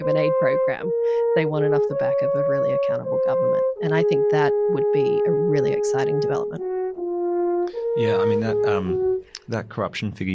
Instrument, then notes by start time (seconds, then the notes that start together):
horn
0.00 C5
0.79 A#4
1.53 G#4
1.89 C#5
3.03 C5
3.76 G#4
6.57 F#4
6.96 F4
7.73 A#4
8.44 G#4
8.85 F#4